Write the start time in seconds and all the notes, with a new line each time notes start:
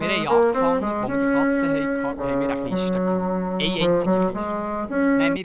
0.00 G#3
0.28 A#3
0.53 C4
0.80 G#3
1.07 C#4
2.17 C#3
2.70 F#3
3.79 F3
4.04 F#3
4.34 G#3
4.89 C#4